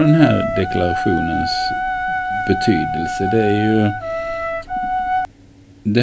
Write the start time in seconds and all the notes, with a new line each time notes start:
0.00 E5
0.61 F#5
4.00 E5
4.67 F#5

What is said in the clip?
den här deklarationens betydelse? Det är ju... Det